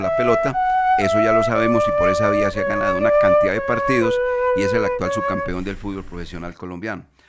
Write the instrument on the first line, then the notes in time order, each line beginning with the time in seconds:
flute
0.00 E5
0.51 F#5
1.01 E5
1.52 D5
2.54 C#5
2.99 D5
3.53 C#5
4.01 B4
5.02 C#5